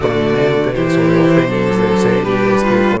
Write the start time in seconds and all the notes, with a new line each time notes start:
0.00 D3 A3 F#4 D5
0.74 E3 E4 G4 C5
1.47 F#3 D4 A4
2.23 G3 G4 B4
2.62 F4